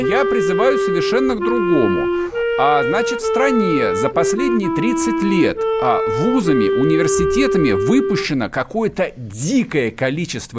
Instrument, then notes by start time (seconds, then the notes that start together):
clarinet
0.00 G4
1.38 F4
2.31 A#4
3.21 A4
4.13 G4
4.36 F4
4.60 E4
5.54 A4
6.43 G4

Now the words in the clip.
Я призываю совершенно к другому. А, значит, в стране за последние 30 лет а, вузами, университетами выпущено какое-то дикое количество